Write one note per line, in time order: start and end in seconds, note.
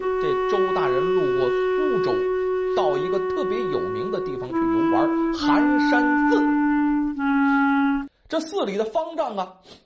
0.00 4.48 F#4
4.49 5.38 E4
5.38 7.14 D4
7.14 8.04 C#4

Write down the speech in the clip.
这周大人路过苏州，到一个特别有名的地方去游玩——寒山寺。这寺里的方丈啊，